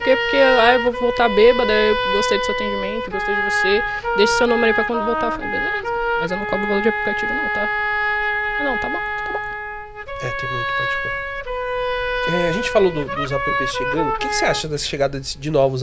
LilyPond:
\new Staff \with { instrumentName = "oboe" } { \time 4/4 \tempo 4 = 131 ais'2 b'2~ | b'2~ b'8. gis'4~ gis'16~ | gis'8. ais'4 gis'4 dis'4 gis'16~ | gis'8. ais'4 gis'2~ gis'16~ |
gis'1~ | gis'2 cis''2~ | cis''4 b'2.~ | b'8 cis''16 dis''16 cis''4 b'8 a'8 gis'4 | }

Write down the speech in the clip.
quê, porque ah, eu vou voltar bêbada, eu gostei do seu atendimento, gostei de você. Deixa seu número aí pra quando voltar. Eu falei, beleza, mas eu não cobro valor de aplicativo, não, tá? Ah, não, tá bom, tá bom. É, tem muito particular. É, a gente falou do- dos apps chegando. O que, que você acha dessa chegada de, de novos